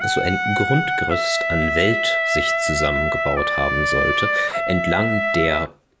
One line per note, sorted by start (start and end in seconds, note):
0.00 1.10 F#5
1.10 3.36 E5
3.36 4.49 D5
4.52 5.66 E5